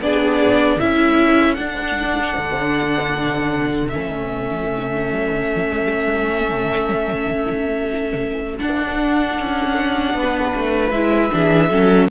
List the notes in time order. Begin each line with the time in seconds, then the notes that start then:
0.00 B3 D4 G#4 D5
0.79 C#4 E4 A4 E5
1.54 D4 F#5
2.37 D3
3.89 A3 C#4 E5
8.58 D4 F#5
9.39 C#4
10.14 B3 B4
10.54 A3
10.91 G#3 E4 E5
11.30 E3 D4 G#4
11.69 F#3 C#4 A4